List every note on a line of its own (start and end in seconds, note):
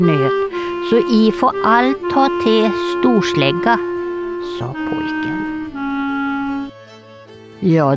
0.01 0.50 G4
0.50 1.49 F4
1.50 1.99 G4
1.99 4.71 F4
4.71 5.70 D#4
5.71 6.70 C#4